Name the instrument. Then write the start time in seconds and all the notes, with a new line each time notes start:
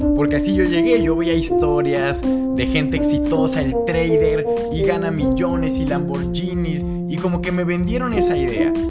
tuba
0.00 D4
0.73 E4
1.49 F4
2.22 C4
2.96 D4
3.34 C4
3.72 A#3
4.07 A3
4.44 A#3
4.78 G3
5.20 C4
5.89 F3
8.15 F4
8.55 E4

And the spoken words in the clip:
porque así yo llegué, yo veía historias de gente exitosa, el trader, y gana millones y Lamborghinis, y como que me vendieron esa idea.